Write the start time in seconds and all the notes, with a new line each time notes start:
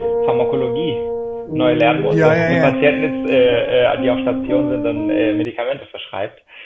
0.00 A#3
1.48 D#3
1.97 G#3
2.21 A#3
2.46 C4
3.48 C#4
3.96 C4
4.48 D4
4.95 D#4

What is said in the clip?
Pharmakologie neu lernen muss ja, ja, die ja. Patienten, jetzt, äh, äh, die auf Station sind, dann äh, Medikamente verschreibt